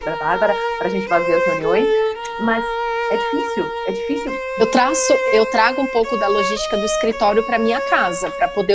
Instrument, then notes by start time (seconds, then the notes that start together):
violin
0.01 A#4
1.07 C5
1.62 A4
2.14 A#4
4.26 C5
6.03 C#5
6.56 D#5
7.11 C#5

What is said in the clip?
pra Bárbara, para a gente fazer as reuniões. Mas é difícil, é difícil. Eu traço, eu trago um pouco da logística do escritório para minha casa, para poder